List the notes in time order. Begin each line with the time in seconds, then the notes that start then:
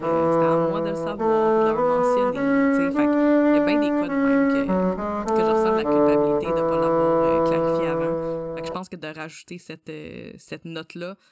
0.00 E3
1.18 A3
1.74 B3
2.33 C#4
2.93 D4
4.06 C#4
4.67 F#3
4.96 G#3
5.24 A3
5.82 D3
6.42 E3